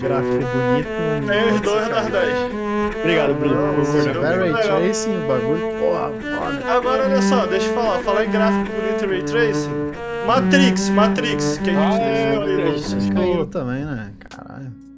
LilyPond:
\new Staff \with { instrumentName = "cello" } { \time 4/4 \tempo 4 = 145 b,4 b4 a4 gis4 | ais4 b4 gis4 a4 | d2 a2~ | a2. d'8 cis'8 |
b8 a8 g4 a4 b8 a8 | g4 a4 d2 | ais4 fis4 g4 d4 | g4 cis4 d4 g,4 | }